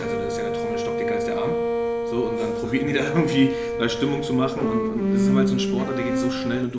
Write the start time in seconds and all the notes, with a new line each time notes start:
0.00 A#3
4.61 A3
4.97 G3
5.83 C4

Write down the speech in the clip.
Also da ist ja der Trommelstock dicker als der Arm. So, und dann probieren die da irgendwie da Stimmung zu machen. Und, und das ist aber halt so ein Sport, der geht so schnell und du